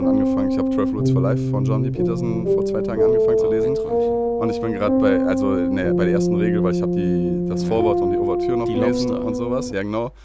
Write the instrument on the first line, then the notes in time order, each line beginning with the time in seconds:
tuba
0.00 C4
0.98 C3
1.97 F3
2.44 G3
2.95 A3
3.88 A#3
4.85 C4
5.83 F3
7.78 F4
8.74 B3